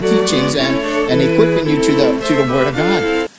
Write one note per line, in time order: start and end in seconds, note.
0.00 0.25 F#3
0.00 0.28 A3
0.00 0.55 F#4
0.00 0.56 D5
0.25 0.52 G#3
0.25 0.55 B3
0.55 1.10 A3
0.55 0.81 C#4
0.55 0.84 E4
0.55 1.09 C#5
0.81 1.08 D4
0.81 1.38 A4
1.09 1.66 E3
1.09 1.65 E4
1.09 1.64 B4
1.39 1.65 G#4
1.64 2.72 A3
1.64 2.20 C4
1.64 2.19 E4
1.64 2.18 A4
2.19 2.47 A4
2.19 2.46 C5
2.19 2.73 E5
2.47 2.74 G4
2.47 2.74 B4
2.72 3.00 D4
2.72 3.01 F4
2.72 3.27 A4
2.72 3.27 F5
3.01 3.27 C4
3.01 3.27 E4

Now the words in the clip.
teachings and, and equipping you to the, to the Word of God.